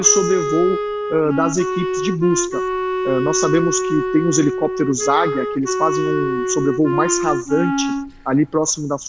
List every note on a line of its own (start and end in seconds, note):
0.00 1.24 G#4
1.24 1.55 C#4
1.55 2.17 F#4
2.18 2.49 F4
2.49 4.96 F#4
4.96 5.58 G#4
5.63 6.81 F#4
6.81 7.43 F4
7.44 8.06 C#4